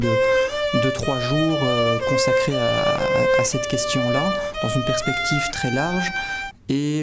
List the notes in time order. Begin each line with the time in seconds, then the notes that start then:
0.02 C5
0.48 D5
1.02 D#5
1.50 D5
1.99 C5
2.50 D5
2.98 C5
3.52 D5
4.53 D#5
5.02 F5
5.53 G5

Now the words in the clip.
de, de trois jours euh, consacré à cette question-là, dans une perspective très large. Et